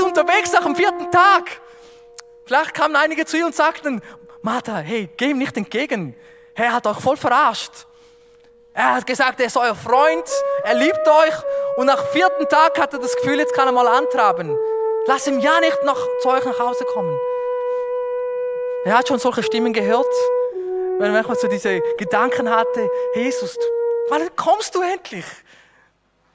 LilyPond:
\new Staff \with { instrumentName = "horn" } { \time 4/4 \tempo 4 = 79 f'2 ais'2~ | ais'1~ | ais'1~ | ais'4 b'8 cis''8 dis''4 cis''4~ |
cis''4 b'2 a'4 | cis''4 b'2.~ | b'4. a'8 b'4 fis'4 | b'8 ais'8 b'2 ais'4 | }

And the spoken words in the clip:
unterwegs nach dem vierten Tag. Vielleicht kamen einige zu ihr und sagten, Martha, hey, geh ihm nicht entgegen. Er hat euch voll verarscht. Er hat gesagt, er ist euer Freund, er liebt euch. Und nach vierten Tag hat er das Gefühl, jetzt kann er mal antraben. Lass ihm ja nicht noch zu euch nach Hause kommen. Er hat schon solche Stimmen gehört, wenn er manchmal so diese Gedanken hatte, Jesus, wann kommst du endlich?